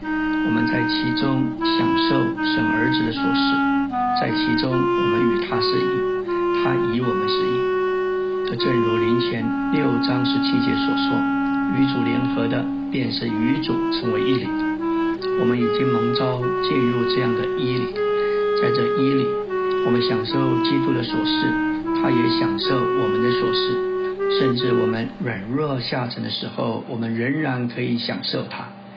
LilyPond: \new Staff \with { instrumentName = "clarinet" } { \time 4/4 \tempo 4 = 77 dis'2 e'4 dis'4 | cis'4 b8 dis'8 f'4 fis'4 | f'4 fis'2 f'4 | cis'1~ |
cis'4 dis'8 e'8 fis'8 dis'8 e'8 fis'8 | gis'4 fis'2 gis'4~ | gis'4 fis'4 e'4 dis'4 | e'4 fis'2 g'8 fis'8 | }